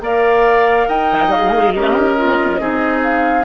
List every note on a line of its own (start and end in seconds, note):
0.00 0.86 A#3
0.00 1.29 A#4
0.00 0.87 D5
0.00 0.88 F5
0.87 1.74 D#4
0.87 1.73 D#5
0.87 1.31 G5
1.31 1.74 G#4
1.31 1.71 F5
1.71 2.59 C#4
1.71 2.16 G4
1.71 2.60 A#4
1.71 3.00 D#5
2.16 2.59 F4
2.59 3.44 C4
2.59 3.44 D#4
2.59 3.44 G#4
3.03 3.44 F5